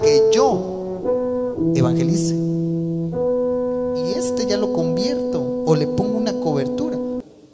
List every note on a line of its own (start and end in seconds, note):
0.00 0.50 A3
0.50 1.02 F#3
1.04 1.56 B3
1.56 3.12 E3
3.12 7.20 B3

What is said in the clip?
que yo evangelice. Y este ya lo convierto o le pongo una cobertura